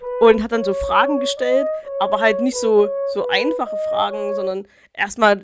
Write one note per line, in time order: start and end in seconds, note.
0.00 0.45 B4
0.50 1.37 C#5
1.37 1.82 D#5
1.83 2.51 C#5
2.52 2.74 B4
2.75 3.17 C#5
3.17 3.62 B4
3.64 4.07 D#5
4.07 4.51 C#5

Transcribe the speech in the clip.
und hat dann so Fragen gestellt, aber halt nicht so, so einfache Fragen, sondern erstmal,